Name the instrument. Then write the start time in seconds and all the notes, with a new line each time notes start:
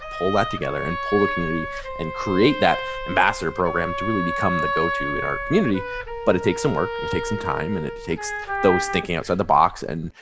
oboe
0.00 D#5
0.61 C#5
1.83 C5
3.63 C#5
5.73 B4
6.06 A#4
8.16 G#4
8.47 G4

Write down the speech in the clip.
pull that together and pull the community and create that ambassador program to really become the go-to in our community but it takes some work and it takes some time and it takes those thinking outside the box and